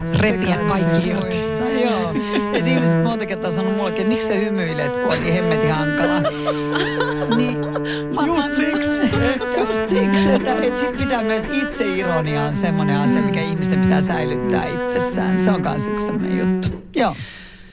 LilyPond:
\new Staff \with { instrumentName = "cello" } { \time 4/4 \tempo 4 = 115 e8 fis8 gis8 e8 a2 | gis4 e4 a2~ | a4 b4 a4 d'4 | d1 |
d'4. cis'8 b8 a8 g4 | a8 b8 cis'8 a8 d'8 cis'8 b8 a8 | g2 fis4 b,4 | b4 fis4 gis4 fis4 | }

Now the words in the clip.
Repiä kaikki siis muistaa. Joo. Et ihmiset monta kertaa sanoo mullekin, että miksi sä hymyilet, kun on niin hemmetin hankala. niin, Just siksi. Just siksi, että, että sit pitää myös itse ironiaan semmoinen asia, mikä ihmisten pitää säilyttää itsessään. Se on myös yksi semmoinen juttu. Joo.